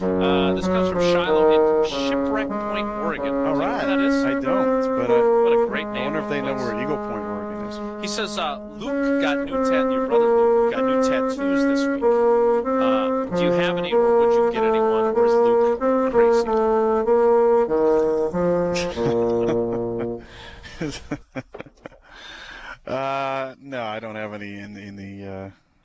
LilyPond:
\new Staff \with { instrumentName = "bassoon" } { \time 4/4 \tempo 4 = 95 fis,4 fis8 f8 dis4 cis4 | gis4 cis4 cis'4 c'4 | ais4 gis2.~ | gis2 cis'4 c'4 |
ais4 c'4 cis'4 ais4 | c'4 f4 ais4 a4 | ais4 c'8 ais8 a4 ais4 | dis4 f4 ais,2 | }